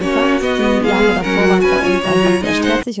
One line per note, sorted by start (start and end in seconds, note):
0.00 0.41 A#3
0.00 0.41 C#4
0.00 0.83 F#4
0.00 0.40 C#5
0.41 1.21 B3
0.41 0.79 B3
0.41 0.83 D#5
0.79 1.19 G#3
0.79 1.20 G#4
0.79 1.23 F5
1.20 1.62 F#3
1.20 1.40 C#4
1.20 1.60 A#4
1.20 1.60 F#5
1.40 1.80 F#4
1.60 2.03 C#4
1.60 1.82 B4
1.60 2.00 G#5
1.81 2.01 F4
1.81 2.42 C#5
2.03 2.40 F#3
2.03 2.21 F#4
2.03 2.43 A#5
2.21 2.40 F4
2.40 2.81 G#3
2.40 2.81 D#4
2.40 2.62 D#5
2.40 2.62 G#5
2.62 2.83 C5
2.62 2.82 F#5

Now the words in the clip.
gesagt, die Jahre davor war es bei uns einfach sehr stressig